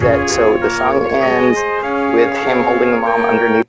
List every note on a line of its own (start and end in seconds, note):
0.00 0.29 C#4
0.00 1.22 F4
0.00 0.57 G#4
0.00 1.20 C#5
0.32 0.61 C4
0.61 1.21 A#3
0.61 0.91 A#4
0.91 1.51 C#5
1.20 1.81 G#3
1.20 3.03 G#4
1.20 1.80 D#5
1.55 1.83 C5
1.81 2.42 C#4
1.81 3.62 C#5
1.81 3.03 F5
2.44 3.04 C4
3.03 3.62 A#3
3.03 3.62 A#4
3.03 3.62 G5